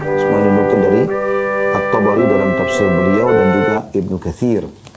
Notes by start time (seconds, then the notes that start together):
0.00 G3 B3 D4 G4
1.07 G4 B4 D5
2.14 C4 C5 E5
2.72 B3
3.25 A3 A4 F#5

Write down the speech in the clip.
Semua dinukil dari At-Tabari dalam tafsir beliau dan juga Ibnu Kathir.